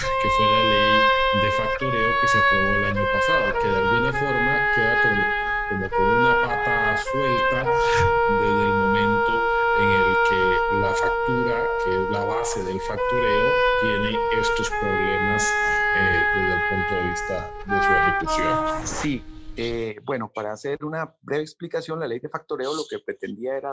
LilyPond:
\new Staff \with { instrumentName = "oboe" } { \time 4/4 \tempo 4 = 102 c''2. cis''4~ | cis''4 c''4 ais'4 gis'4~ | gis'2 ais'4 gis'4 | c''4 ais'2.~ |
ais'1~ | ais'2 b'2 | ais'4 gis'2.~ | gis'2 g'4 dis'4 | }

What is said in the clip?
que fue la ley de factoreo que se aprobó el año pasado, que de alguna forma queda con, como con una pata suelta desde el momento en el que la factura, que es la base del factoreo, tiene estos problemas eh, desde el punto de vista de su ejecución. Sí, eh, bueno, para hacer una breve explicación, la ley de factoreo lo que pretendía era